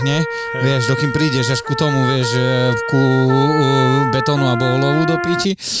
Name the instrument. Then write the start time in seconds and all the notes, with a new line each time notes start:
trumpet
0.00 A#4
1.65 A4
2.22 A#4
3.28 A4
4.36 F4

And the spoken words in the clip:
ne? Hej. Vieš, dokým prídeš až ku tomu, vieš, e, ku uh, betónu alebo olovu do piči,